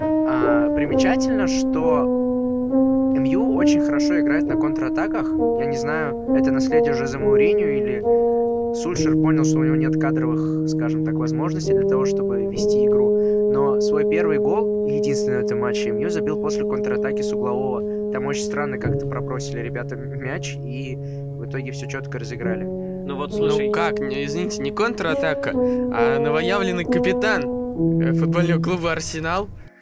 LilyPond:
\new Staff \with { instrumentName = "tuba" } { \time 4/4 \tempo 4 = 67 dis'8 d'8 c'4 b4 c'4 | d'4 dis'4 ais4 c'8 ais8 | gis4 ais4 dis2~ | dis4 g4 gis2~ |
gis1~ | gis4 cis2.~ | cis4 fis4 gis2 | cis'8 b8 ais4 b4 e4 | }